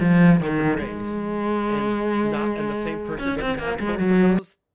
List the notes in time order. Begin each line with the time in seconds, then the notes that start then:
0.00 F3
0.40 D#3
0.78 G#3
3.18 C#4
3.40 C4
3.58 A#3
3.79 G#3
3.98 F#3